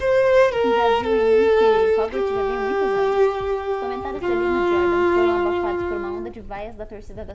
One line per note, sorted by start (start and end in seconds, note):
0.00 0.51 C5
0.51 1.03 A#4
1.03 2.09 A4
2.12 4.20 G4
4.20 6.31 F4